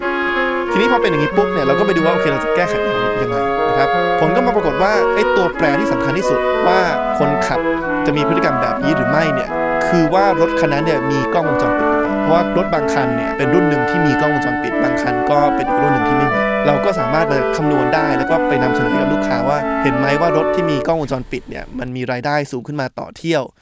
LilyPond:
<<
  \new Staff \with { instrumentName = "flute" } { \time 4/4 \tempo 4 = 92 cis''2. dis''4~ | dis''4 f''2 cis''4 | b'8 cis''4 dis''4 e''4 b'8~ | b'8 cis''4 dis''4 e''4 b'8~ |
b'8 cis''4 d''4 e''4.~ | e''8 fis''2 e''8 fis''4 | g''8 fis''8 e''2 fis''4~ | fis''4 e''4. d''4. | }
  \new Staff \with { instrumentName = "oboe" } { \time 4/4 gis'4 ais'8 c''8 cis''2 | c''4 cis''2 b'8 ais'8~ | ais'8 gis'8 ais'8 b'4. a'8 gis'8 | fis'8 e'4 fis'4 gis'4 b'8~ |
b'8 a'4 fis'4 b'4 a'8~ | a'1 | d''2 cis''8 b'8 a'4 | b'2 a'2 | }
  \new Staff \with { instrumentName = "clarinet" } { \time 4/4 f'2 gis'4 ais'4 | gis'2.~ gis'8 fis'8~ | fis'8 e'4 fis'4 b4 e'8 | d'8 cis'8 b8 a4 b4 e'8~ |
e'4. d'2 cis'8~ | cis'8 d'2 e'8 fis'8 e'8 | d'4 b'4 a'8 g'8 fis'8 e'8 | d'2 cis'4 fis'4 | }
  \new Staff \with { instrumentName = "bassoon" } { \time 4/4 cis'8 c'8 ais4 fis8 f8 fis8 dis8 | gis8 gis,8 cis8 dis8 f8 fis8 gis8 ais8 | b8 cis'4 b8 a8 gis8 fis8 e8~ | e8 a8 gis8 fis4 e4 gis8~ |
gis8 a4 b8 a8 g4 a8~ | a8 d2 d'4 cis'8 | b8 a8 g4 a4 d'8 cis'8 | b8 a8 g4 a4 d4 | }
>>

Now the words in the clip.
ทีนี้พอเป็นอย่างนี้ปุ๊บเนี่ยเราก็ไปดูว่าโอเคเราจะแก้ไขปัญหานี้ยังไงนะครับผลก็มาปรากฏว่าไอ้ตัวแปรที่สำคัญที่สุดว่าคนขับจะมีพฤติกรรมแบบนี้หรือไม่เนี่ยคือว่ารถคันนั้นเนี่ยมีกล้องวงจรปิดหรือเปล่า เพราะว่ารถบางคันเนี่ยเป็นรุ่นหนึ่งที่มีกล้องวงจรปิด บางคันก็เป็นอีกรุ่นหนึ่งที่ไม่มี เราก็สามารถมาคำนวณได้ แล้วก็ไปนำเสนอให้กับลูกค้าว่า เห็นไหมว่ารถที่มีกล้องวงจรปิดเนี่ยมันมีรายได้สูงขึ้นมาต่อเที่ยว